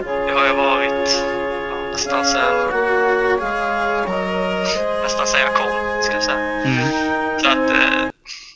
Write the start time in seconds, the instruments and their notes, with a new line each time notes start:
0.00 bassoon C#3, cello F4, saxophone G#4, clarinet C#5
2.01 bassoon C#4, cello G#4, saxophone C#5, clarinet F5
2.39 bassoon B3
2.69 bassoon A#3, cello F#4, clarinet F#5
3.38 bassoon G#3, cello G#4, clarinet F5
4.06 bassoon F#3, cello A#4, clarinet D#5
4.73 bassoon G#3, cello G#4, saxophone C5
5.40 clarinet G#5
6.10 cello D#4
6.74 bassoon D#4, saxophone A#4, clarinet G5
7.42 bassoon C4, saxophone C5, clarinet G#5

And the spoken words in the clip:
Det har jag varit ja, nästan sen... Ja, nästan sen jag kom, ska jag säga. Mm. Så att eh,